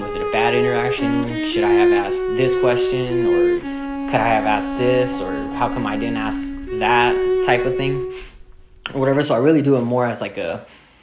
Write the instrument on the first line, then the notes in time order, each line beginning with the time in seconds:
viola
0.00 G#4
0.98 C#4
1.29 D#4
1.52 F4
2.04 F#4
3.09 F4
3.61 C#4
6.67 F#4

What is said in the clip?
Was it a bad interaction? Should I have asked this question? Or could I have asked this? Or how come I didn't ask that type of thing? Or whatever. So I really do it more as like a